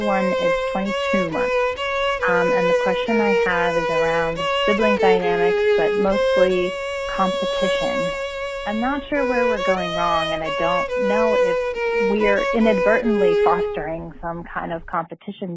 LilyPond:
\new Staff \with { instrumentName = "violin" } { \time 4/4 \tempo 4 = 138 c''2 cis''4 b'4 | cis''4 b'2 ais'4 | b'2 cis''4 b'8 a'8 | gis'2 c''4 cis''4~ |
cis''1~ | cis''4 b'4 cis''8 dis''4. | cis''4 b'2 ais'4 | b'8 cis''8 b'4 gis'2 | }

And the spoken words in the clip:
one is 22 months. Um, and the question I have is around sibling dynamics, but mostly competition. I'm not sure where we're going wrong and I don't know if we're inadvertently fostering some kind of competition